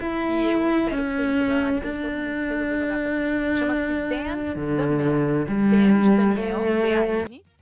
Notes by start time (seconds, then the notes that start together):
0.00 E4
0.90 C#4
1.83 D4
4.55 D3
5.48 G3
6.35 A3